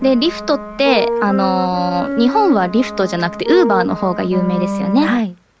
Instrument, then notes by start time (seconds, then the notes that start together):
bassoon
0.00 G#3
0.83 A#3
1.26 C4
1.71 C#4
2.57 G#3
3.43 A#3
3.85 G#3
4.29 G3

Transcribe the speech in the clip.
で、リフトって、あの、日本はリフトじゃなくて、ウーバーの方が有名ですよね。はい。